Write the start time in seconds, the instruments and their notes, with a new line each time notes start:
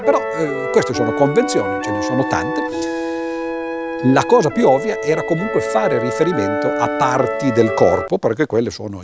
0.00 tuba A3, trombone A4, horn C#5, trumpet E5
0.45 trombone G4
0.51 horn B4
0.92 tuba D4, trombone F#4, horn A4, trumpet F#5
1.38 horn B4
1.79 tuba D#4, horn C5, trumpet A5
2.26 horn B4
2.71 trombone E4, tuba E4, trumpet G#5
4.49 tuba C#4, horn A4, trumpet E5
5.37 tuba A3, trombone A4, horn C#5
6.30 tuba D4, horn D5, trumpet F#5
7.18 tuba A3, horn C#5, trumpet E5
7.65 trombone G4